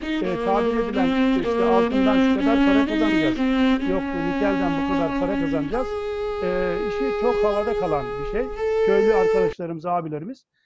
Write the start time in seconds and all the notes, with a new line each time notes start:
0.02 D#4
0.24 A#3
0.93 C4
1.43 A#3
1.90 C4
2.39 C#4
2.87 D#4
3.36 C4
3.80 C#4
5.72 G#4
8.57 A4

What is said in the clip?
e, tabir edilen işte altından şu kadar para kazanacağız. Yok nikelden bu kadar para kazanacağız. E, işi çok havada kalan bir şey. Köylü arkadaşlarımız abilerimiz